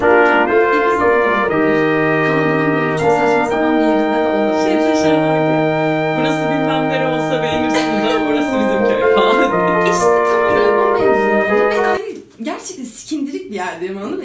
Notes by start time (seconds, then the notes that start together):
0.00 A#3 D4 F4 A#4
0.46 A3 F4 C5
0.99 A#3 A#4 D5
1.49 D#3 G4 D#5
2.99 A#3 D4 F5
3.49 D#4 G5
5.00 D#3
7.51 D#4
8.23 D4
8.46 C4 C5
8.79 A#3
8.99 A3 F4 F5
9.49 F3 A#4 D#5
9.74 A4
9.99 A#3 A#4 D5
10.49 G#3
10.98 G3 D#4 D#5
11.48 G#3 G#4 B4
11.74 F#4 A#4